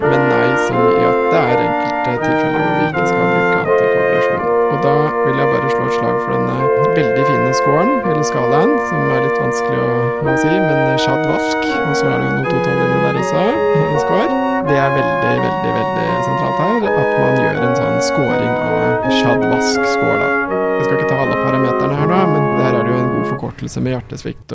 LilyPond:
<<
  \new Staff \with { instrumentName = "trumpet" } { \time 4/4 \tempo 4 = 82 ais'4 f''2 g''4 | f''4 dis''4 d''2~ | d''4 c''2 d''4~ | d''2 g''4 fis''4~ |
fis''4 gis''4 ais''2 | gis''4 ais''2 gis''4 | fis''2 gis''8 fis''8 f''4 | dis''2 cis''2 | }
  \new Staff \with { instrumentName = "horn" } { \time 4/4 f'2 ais'2 | a'4 c''4 ais'2~ | ais'4 c''2 ais'4~ | ais'1~ |
ais'4 b'4 cis''2~ | cis''2. b'4 | cis''4 b'8 a'8 gis'2 | ais'4 gis'8 fis'8 f'2 | }
  \new Staff \with { instrumentName = "trombone" } { \time 4/4 d'4 c'4 d'4 dis'8 d'8 | c'4 f'2.~ | f'1~ | f'2 dis'2 |
cis'4 gis'2 fis'4 | f'4 fis'4 f'4 dis'4 | cis'4 dis'2 cis'4~ | cis'4 c'4 gis2 | }
  \new Staff \with { instrumentName = "tuba" } { \time 4/4 ais4 a4 ais4 dis4 | f4 a4 ais2~ | ais4 a2 ais4~ | ais2 dis'2 |
ais4 f4 fis8 gis8 ais8 c'8 | cis'4 fis2 gis4 | ais4 b4 c'4 cis'4 | fis4 gis4 cis2 | }
>>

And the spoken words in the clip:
men nei som i at det er enkelte tilfeller hvor vi ikke skal bruke antikoagulasjon. Og da vil jeg bare slå et slag for denne veldig fine scoren, eller skalaen, som er litt vanskelig å, å si, men Shad-Vask, og så er det jo noe totall inne der også, score. Det er veldig, veldig veldig sentralt her, at man gjør en sånn scoring av Shad-Vask-score, da. Jeg skal ikke ta alle parameterne her nå, men der er det jo en god forkortelse med hjertesvikt